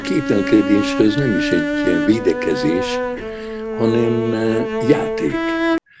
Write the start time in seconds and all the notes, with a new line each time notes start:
0.00 C#4
1.06 D4
2.11 B3
3.19 A3
5.31 E4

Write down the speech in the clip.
kételkedés az nem is egy védekezés, hanem játék.